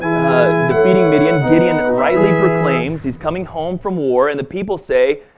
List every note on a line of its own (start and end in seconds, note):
0.00 0.71 E3
0.00 1.41 E4
0.00 0.71 G#4
0.00 0.70 G#5
0.70 1.42 A3
0.70 1.43 C#5
0.70 1.94 F#5
1.41 2.12 B3
1.41 2.11 D#4
1.41 2.85 B4
1.97 2.85 E5
2.12 2.82 E3
2.12 2.86 G#4